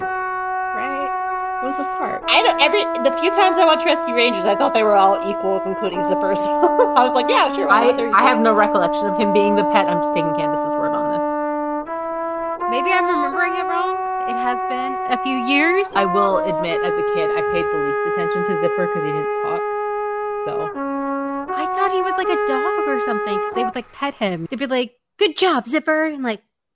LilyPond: \new Staff \with { instrumentName = "trombone" } { \time 4/4 \tempo 4 = 81 fis'2. e'4~ | e'1 | d'2 cis'4 d'4~ | d'1 |
e'4 f'4 fis'2~ | fis'4. f'8 dis'8 gis'4.~ | gis'1 | cis'4 fis'4 gis'4.~ gis'16 fis'16 | }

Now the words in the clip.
Right? It was a part. I don't every the few times I watched Rescue Rangers, I thought they were all equals, including Zippers. I was like, yeah, sure. I, I have no recollection of him being the pet. I'm just taking Candace's word on this. Maybe I'm remembering it wrong. It has been a few years. I will admit, as a kid, I paid the least attention to Zipper because he didn't talk. So I thought he was like a dog or something because they would like pet him. They'd be like, good job, Zipper, and like